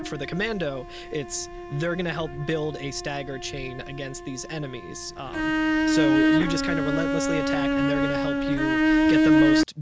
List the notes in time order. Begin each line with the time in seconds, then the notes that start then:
0.00 F4
5.34 D#4
6.43 C#4
8.57 D#4